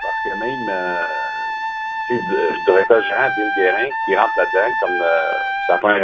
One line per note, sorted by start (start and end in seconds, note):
0.00 2.90 A5
2.92 3.88 G5
3.89 4.85 A5
4.85 5.82 G5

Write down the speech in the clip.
parce que même euh, le directeur gérant Bill Guérin qui rentre là-dedans comme euh, sa première